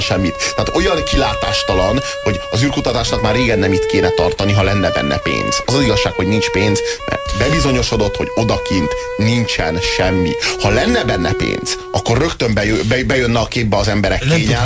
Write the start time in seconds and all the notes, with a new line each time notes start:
0.00 C#5
3.05 B4
3.50 A4
4.38 D5
5.21 C#5
5.67 B4
6.09 A#4
6.98 C#5
7.87 B4
9.56 A#4
10.44 F#4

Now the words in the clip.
semmit. Tehát olyan kilátástalan, hogy az űrkutatásnak már régen nem itt kéne tartani, ha lenne benne pénz. Az az igazság, hogy nincs pénz, mert bebizonyosodott, hogy odakint nincsen semmi. Ha lenne benne pénz, akkor rögtön bejö, be, bejönne a képbe az emberek nem kényelme.